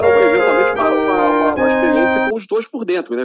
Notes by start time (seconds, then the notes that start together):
0.00 A#3 A#4 C#5 F5
0.36 G#4 C5
0.75 D#4 G4 A#4 G5
1.16 D4 F4
1.52 C4 C5 G#5
1.58 D#4
1.95 G5